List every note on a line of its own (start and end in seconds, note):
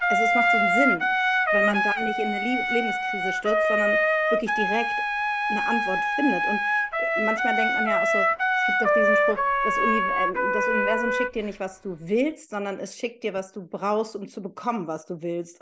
0.00 0.98 F5
0.99 1.46 F#5
1.46 1.71 D#5
1.73 1.96 G#5
1.96 3.44 F#5
3.44 4.42 D#5
4.46 6.92 G#5
6.92 7.37 E5
7.37 7.86 F#5
7.86 8.35 E5
8.38 8.84 F#5
8.84 9.33 D5
9.36 10.34 C#5
10.34 11.33 B4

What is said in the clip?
also es macht so einen Sinn, weil man dann nicht in eine Lebenskrise stürzt, sondern wirklich direkt eine Antwort findet. Und manchmal denkt man ja auch so, Es gibt doch diesen Spruch, das, Uni ähm, das, Universum schickt dir nicht, was du willst, sondern es schickt dir, was du brauchst, um zu bekommen, was du willst.